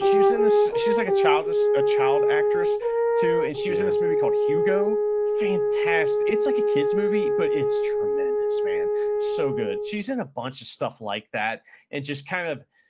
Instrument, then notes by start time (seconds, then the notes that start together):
horn
0.00 G4
0.34 G#4
0.72 A#4
1.06 G4
1.40 G#4
2.80 A#4
3.53 G#4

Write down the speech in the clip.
She was in this. She's like a child a child actress too, and she was in this movie called Hugo. Fantastic. It's like a kids movie, but it's tremendous, man. So good. She's in a bunch of stuff like that, and just kind of.